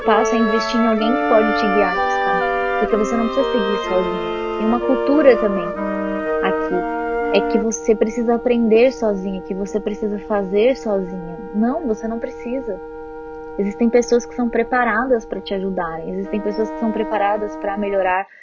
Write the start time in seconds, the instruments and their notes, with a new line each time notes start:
0.00 bassoon A3, clarinet A4, oboe C#5, flute E5
0.97 bassoon D4, oboe D5, flute F5
1.90 bassoon B3, clarinet G4, flute G5
2.40 flute F5
2.87 bassoon C4, oboe C5, flute D#5
3.37 bassoon A#3
3.83 bassoon A3, clarinet F4
4.77 bassoon A#3, oboe A#4, flute D5
5.26 bassoon G#3
5.72 bassoon G3, clarinet D#4, flute D#5
6.23 bassoon D#3
6.70 bassoon A#3, flute F5
7.19 clarinet D4
7.62 bassoon D#3, clarinet D#4, flute G5
16.22 bassoon D#4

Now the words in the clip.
passo é investir em alguém que pode te guiar nesse caminho, porque você não precisa seguir sozinha. Tem uma cultura também aqui é que você precisa aprender sozinha, que você precisa fazer sozinha. Não, você não precisa. Existem pessoas que são preparadas para te ajudarem, existem pessoas que são preparadas para melhorar